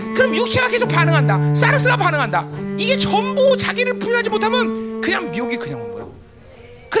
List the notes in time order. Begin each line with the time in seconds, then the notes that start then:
0.00 A3
0.84 D3
2.56 G3
4.29 A3
5.14 A#3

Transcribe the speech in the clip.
그럼 육체가 계속 반응한다. 사르스가 반응한다. 이게 전부 자기를 부인하지 못하면 그냥 미혹이 그냥 오는 거야. 그